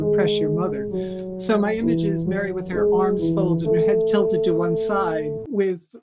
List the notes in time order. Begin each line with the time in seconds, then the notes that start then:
0.00 G#3
0.90 F#3
1.82 E3
2.26 F#3
2.74 G#3
3.19 E3
3.64 A3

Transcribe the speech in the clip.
impress your mother. So my image is Mary with her arms folded and her head tilted to one side, with